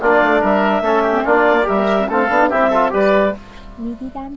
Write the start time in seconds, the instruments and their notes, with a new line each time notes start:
0.00 bassoon A#3, trombone D4, oboe F4, clarinet D5
0.22 bassoon A3
0.40 bassoon G3, oboe A#4, clarinet E5
0.80 bassoon A3, trombone C#4, oboe A4
1.02 oboe G4
1.24 bassoon A#3, trombone D4, oboe F4, clarinet D5
1.62 bassoon G3, trombone G4, oboe A#4, clarinet E5
2.08 bassoon A3, trombone C4, oboe A4, clarinet F5
2.29 bassoon B3, trombone D4
2.49 bassoon C4, trombone E4, oboe G4, clarinet E5
2.69 trombone F4, oboe A4
2.89 bassoon G3, trombone G4, oboe B4, clarinet D5